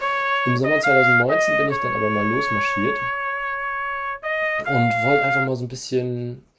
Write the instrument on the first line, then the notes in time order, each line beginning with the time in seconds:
trumpet
0.00 C#5
0.63 D#5
0.83 F5
1.28 D#5
1.70 C#5
4.22 D#5
4.65 F5